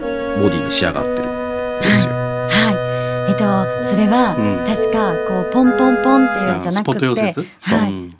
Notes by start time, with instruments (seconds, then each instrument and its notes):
0.00 tuba A#3, cello C#4, trumpet F#4, clarinet C#5
0.93 tuba B3, cello B3, clarinet D#5
1.90 tuba B2
3.77 tuba B3
4.74 tuba A3
5.62 tuba G#3, trumpet G#4, clarinet F5